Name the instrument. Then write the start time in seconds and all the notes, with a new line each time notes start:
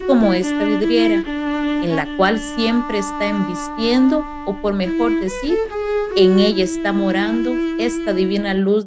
viola
0.00 F#4
0.21 E4
0.42 D4
0.82 E4
1.25 D4
1.88 C#4
2.04 D4
4.85 E4
5.26 B4
5.48 A4
5.70 G#4
6.10 F#4
6.51 E4